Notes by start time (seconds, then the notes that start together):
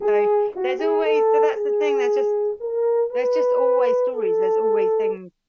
0.00 G#4
0.55 F#4
0.79 G#4
1.04 A4
1.53 G#4
2.60 A#4
3.10 B4
4.13 A4